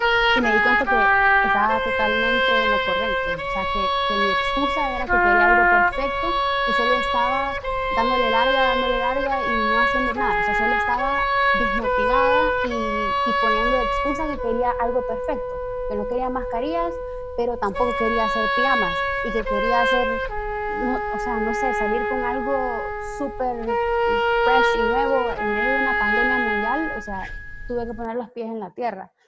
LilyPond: \new Staff \with { instrumentName = "oboe" } { \time 4/4 \tempo 4 = 71 ais'8 gis'8 g'4 c''2 | cis''2 f'4 cis''4~ | cis''4 c''2 cis''4 | gis'4 cis''4 b'4 cis''4~ |
cis''4 b'2.~ | b'4 cis''2 c''4 | gis'1 | ais'2 gis'2 | }